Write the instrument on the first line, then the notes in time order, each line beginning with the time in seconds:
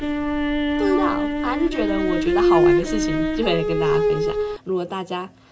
viola
0.00 D4
1.71 D#4
2.26 F4
2.83 D#4
3.42 G#4